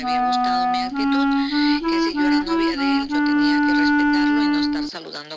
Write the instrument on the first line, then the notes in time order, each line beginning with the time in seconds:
clarinet
0.00 B3
0.91 C#4
1.49 D4
1.80 E4
2.12 D4
2.45 E4
2.73 C#4
3.08 D4